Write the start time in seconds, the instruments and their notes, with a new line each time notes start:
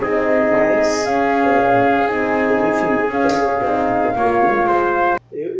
0.00 double bass C4, horn D#4, trumpet G#4, flute D#5
1.05 horn C#4, double bass C#4, flute F5
2.05 double bass C4, horn D#4, flute G#5
3.08 double bass C#4, horn C#4, flute F5
3.62 double bass C4, horn D#4
4.15 double bass A#3, horn F4, trumpet C#5
4.64 double bass G#3, trumpet C5